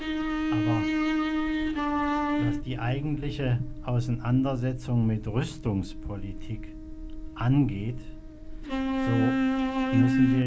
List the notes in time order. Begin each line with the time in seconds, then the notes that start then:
0.00 D#4
1.75 D4
2.60 D#4
8.69 C4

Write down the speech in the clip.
Aber was die eigentliche Auseinandersetzung mit Rüstungspolitik angeht, so müssen wir